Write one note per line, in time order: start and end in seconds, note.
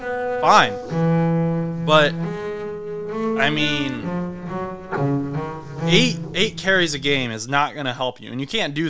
0.00 0.90 B3
0.91 2.24 E3
2.24 3.12 G#3
3.12 3.57 A3
3.57 4.02 D4
4.03 4.48 F3
4.48 4.93 F#3
4.96 5.35 C#3
5.35 5.79 D#3
5.79 6.24 E3